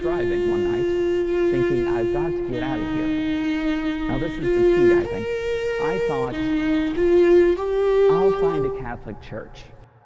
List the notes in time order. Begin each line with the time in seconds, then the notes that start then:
0.00 F4
2.51 D#4
4.42 F4
5.04 A#4
6.31 D#4
6.95 F4
7.56 G4